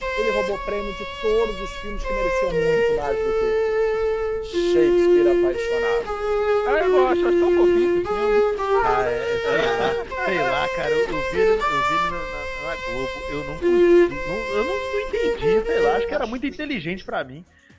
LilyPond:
\new Staff \with { instrumentName = "viola" } { \time 4/4 \tempo 4 = 119 c''4 cis''2. | c''4 ais'4 a'2~ | a'4 f'2 ais'4 | gis'4. fis'8 f'2 |
gis'4 g'8 gis'8 ais'2 | c''4. ais'8 c''8 a'8 d''4 | c''2. f'4 | c''2 ais'8 a'8 ais'4 | }